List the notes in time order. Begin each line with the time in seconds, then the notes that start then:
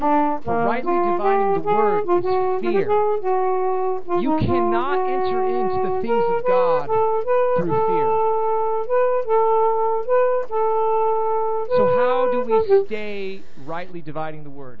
0.00 D4
0.44 A#3
0.83 F4
1.20 G4
1.63 G#4
2.04 F4
2.21 F#4
2.62 F4
2.72 G4
2.84 G#4
3.19 F#4
4.05 F4
4.22 D#4
4.43 F4
4.84 F#4
6.04 A#4
6.42 B4
6.86 A4
7.24 B4
7.66 A4
8.86 B4
9.25 A4
10.05 B4
10.49 A4
11.68 B4
12.47 A4
12.66 G4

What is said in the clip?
for rightly divining the word is fear. You cannot enter into the things of God through fear. So how do we stay rightly dividing the word?